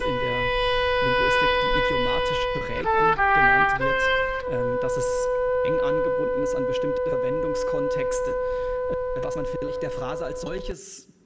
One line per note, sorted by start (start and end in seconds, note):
0.00 2.83 B4
2.84 3.16 A4
3.17 3.79 G4
3.79 4.42 C5
4.42 10.71 B4